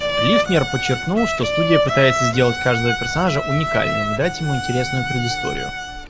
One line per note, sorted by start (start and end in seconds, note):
0.00 0.45 D5
0.45 1.15 F#5
1.16 1.40 E5
1.42 1.88 D5
1.88 2.33 E5
2.33 3.26 F#5
3.26 4.19 E5
4.20 6.06 F#5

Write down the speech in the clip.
Лихтнер подчеркнул, что студия пытается сделать каждого персонажа уникальным и дать ему интересную предысторию.